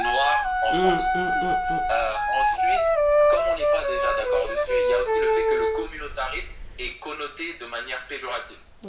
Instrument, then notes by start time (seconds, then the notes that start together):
flute
0.00 G#5
0.42 F#5
2.12 G#5
2.55 F#5
2.76 E5
2.96 D5
3.36 E5
3.59 D5
3.80 C#5
4.23 B4
4.45 C#5
4.54 D5
4.67 B4
5.05 A4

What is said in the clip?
noire en mm, France. Mm, mm, euh, ensuite, comme on n'est pas déjà d'accord dessus, il y a aussi le fait que le communautarisme est connoté de manière péjorative.